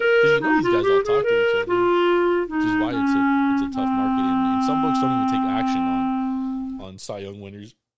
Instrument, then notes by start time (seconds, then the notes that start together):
clarinet
0.00 A#4
0.40 D#4
0.62 F4
0.82 G4
1.04 G#4
1.23 A#4
1.66 F4
2.47 D#4
2.88 C#4
3.70 C4